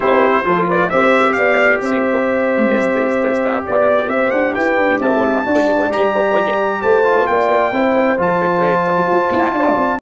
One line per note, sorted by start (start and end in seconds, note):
0.00 0.45 C4
0.00 0.44 E4
0.00 0.45 G4
0.00 0.68 C5
0.44 0.90 F3
0.44 0.90 F4
0.44 0.67 A4
0.67 0.89 B4
0.67 0.89 D5
0.89 1.37 C4
0.89 5.45 G4
0.89 1.36 C5
0.89 1.32 E5
1.32 1.80 B3
1.32 1.82 D5
1.32 1.78 F5
1.80 3.62 C4
1.80 3.64 C5
1.80 3.66 E5
3.64 4.07 B3
3.64 4.10 D5
3.64 4.09 D5
4.07 4.30 C4
4.07 4.54 C5
4.07 4.31 E5
4.31 4.55 D4
4.31 4.53 F#5
4.54 4.77 E4
4.54 5.00 B4
4.54 4.99 G5
4.77 4.98 D4
4.98 5.44 C4
4.98 5.45 E5
4.98 5.91 A5
5.45 5.90 D4
5.45 5.90 F#4
5.45 6.81 D5
5.90 6.81 G3
5.90 7.04 G4
5.90 6.82 A#5
6.81 7.28 A3
6.81 7.26 C5
6.81 7.26 A5
7.04 7.72 F4
7.26 7.71 A#3
7.26 7.74 D5
7.26 8.17 G5
7.71 8.17 C4
7.71 8.17 E4
7.71 9.54 C5
8.17 9.06 F3
8.17 9.99 F4
8.17 9.99 A5
9.06 9.28 F4
9.32 9.53 E4
9.53 9.75 D4
9.53 9.99 D5
9.77 9.99 C4